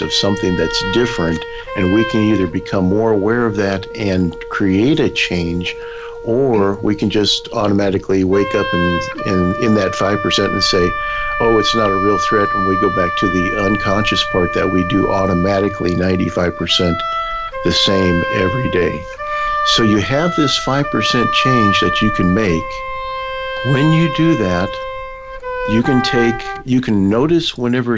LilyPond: \new Staff \with { instrumentName = "oboe" } { \time 4/4 \tempo 4 = 72 ais'2 c''4 ais'4~ | ais'1~ | ais'2 c''4 d''4~ | d''1~ |
d''1 | e''4 c''2 d''4 | e''4 d''2 c''4~ | c''2~ c''8 b'8 g'4 | }